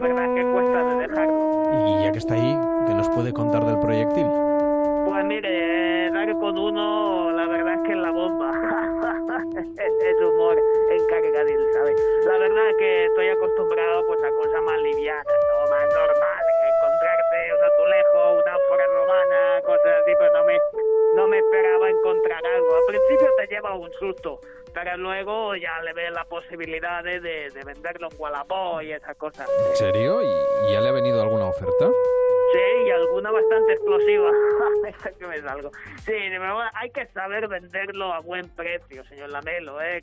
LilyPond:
\new Staff \with { instrumentName = "horn" } { \time 4/4 \tempo 4 = 55 b4 dis'4 e'4 d'4~ | d'4 e'2.~ | e'4 a'2.~ | a'2 d''4 e''4 |
d''4 cis''4 d''4 a'4~ | a'8 b'8 c''8 b'2~ b'8~ | b'2. cis''4~ | cis''4 b'4. a'8 gis'4 | }